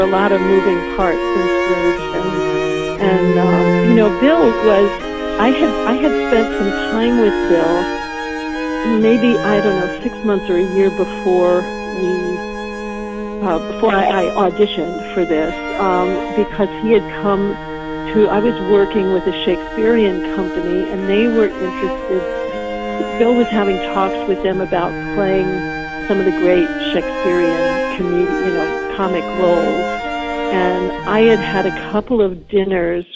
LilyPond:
<<
  \new Staff \with { instrumentName = "violin" } { \time 4/4 \tempo 4 = 60 ais'4 cis''4 dis''4 c''4 | cis''4 dis''4 f''8 fis''8 gis''4~ | gis''4 g''4 gis''2~ | gis''4. dis''4 f''4.~ |
f''8 g''2.~ g''8~ | g''2~ g''8 f''4.~ | f''8 g''2~ g''8 gis''4 | g''4 f''2 g''4 | }
  \new Staff \with { instrumentName = "violin" } { \time 4/4 f'4 ais'2 a'4 | ais'4 gis'2 ais'4~ | ais'8 b'8 cis''4 b'2~ | b'2.~ b'8 ais'8~ |
ais'1~ | ais'4. c''2 ais'8~ | ais'2. c''4 | g'4 c''4 ais'2 | }
  \new Staff \with { instrumentName = "viola" } { \time 4/4 cis'4 f'4 fis'4 f'4~ | f'4 dis'4 cis'8 dis'8 f'4 | dis'1~ | dis'2.~ dis'8 d'8~ |
d'8 dis'2.~ dis'8~ | dis'2.~ dis'8 d'8~ | d'8 dis'2.~ dis'8~ | dis'2 d'4 ais4 | }
  \new Staff \with { instrumentName = "cello" } { \time 4/4 ais2 dis4 f4 | ais4 c'4 cis'4 d'4 | dis'4 dis4 gis2~ | gis2.~ gis8 ais8~ |
ais8 dis2. dis'8~ | dis'4 d'8 c'8 ais8 gis4 ais8~ | ais8 dis4. dis'8 d'8 c'4 | ais4 gis4 ais4 dis4 | }
>>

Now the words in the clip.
a lot of moving parts in Scrooged and, and, um, you know, Bill was I had I had spent some time with Bill, maybe I don't know six months or a year before we uh, before I, I auditioned for this um, because he had come to. I was working with a Shakespearean company and they were interested. Bill was having talks with them about playing some of the great Shakespearean comedy, you know, comic roles. And I had had a couple of dinners